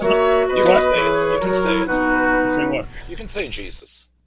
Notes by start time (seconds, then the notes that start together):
0.00 A#3 F#4 C#5 E5
0.48 B3 B4 D#5
0.92 E3 G#4 C#5
1.39 F#3 F#4 A#4
1.64 E4
1.86 B2 D#4 F#4 B4